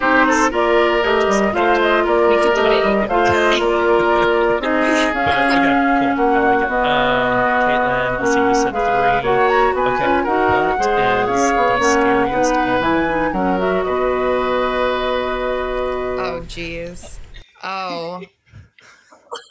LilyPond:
<<
  \new Staff \with { instrumentName = "flute" } { \time 4/4 \tempo 4 = 117 c''4 d''4 dis''4 f''8 dis''8 | d''4 dis''4 f''8 dis''8 d''4~ | d''4 dis''4 f''2 | fis''4 dis''2. |
fis''4 f''4 fis''8 ais''8 gis''4 | fis''2 f''4 fis''4~ | fis''4 gis''4 fis''8 e''8 dis''4~ | dis''1 | }
  \new Staff \with { instrumentName = "oboe" } { \time 4/4 g'8 a'8 ais'2 c''4 | ais'2 c''4 ais'4~ | ais'4 gis'2. | fis'1~ |
fis'4 b'4 cis''4 b'4 | ais'4 c''4 cis''2 | b'2 ais'4 b'4~ | b'1 | }
  \new Staff \with { instrumentName = "clarinet" } { \time 4/4 dis'4 f'4 g'4 f'4~ | f'4 g'4 f'2~ | f'4 dis'4 cis'2~ | cis'4 b2. |
cis'4 gis'4 fis'4. f'8 | fis'4 gis'2 cis'4 | dis'4 e'8 dis'8 cis'8 fis'4.~ | fis'1 | }
  \new Staff \with { instrumentName = "bassoon" } { \time 4/4 c'4 ais4 a8 g8 a4 | ais4 a8 g8 a4 ais4~ | ais4 c'4 cis'2 | ais4 b2. |
ais4 gis4 ais4 b8 cis'8 | dis'4 gis4 cis'8 b8 ais4 | b4 e4 fis4 b,4~ | b,1 | }
>>